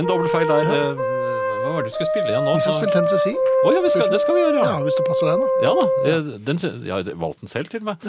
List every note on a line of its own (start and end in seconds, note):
0.02 0.95 A#4
0.95 1.90 C5
1.92 2.84 D#5
2.84 3.32 D5
3.33 3.80 C5
3.80 4.75 D5
4.77 6.18 C5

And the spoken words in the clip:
en dobbeltfeil der. øh, hva var det du skulle spille igjen nå? Vi skal spille Tennessee Sea. Å ja, vi skal, det skal vi gjøre, Ja, ja. hvis det passer deg, da. Ja da. jeg- Den, jeg har valgt den selv, til og med.